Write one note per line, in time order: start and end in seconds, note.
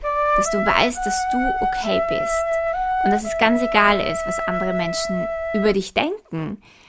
0.02 0.44 D5
0.44 0.90 E5
0.94 1.83 F#5
1.83 2.73 E5
2.73 3.19 F#5
3.23 5.74 E5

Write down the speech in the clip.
Dass du weißt, dass du okay bist. Und dass es ganz egal ist, was andere Menschen über dich denken.